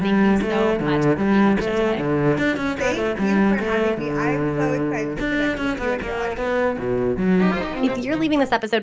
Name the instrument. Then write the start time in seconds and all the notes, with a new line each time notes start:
cello
0.00 G3
0.41 A3
0.80 D3
1.17 G3
1.60 A3
1.98 D3
2.38 D4
2.57 C#4
2.80 B3
2.95 A3
3.19 G3
3.59 A3
3.97 D3
5.19 D4
5.57 C#4
5.78 B3
6.01 A#3
6.37 B3
6.78 B2
7.16 F#3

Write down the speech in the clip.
thank you so much for being on the show today. Thank you for having me. I'm so excited to connect with you and your audience. If you're leaving this episode